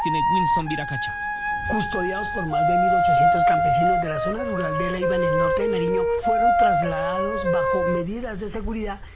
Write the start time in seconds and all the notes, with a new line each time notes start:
0.00 A#5
0.65 G#5
2.49 F5
4.03 D#5
4.36 C#5
5.00 C5
5.58 A#4
6.22 F5
6.82 C#5
7.44 C5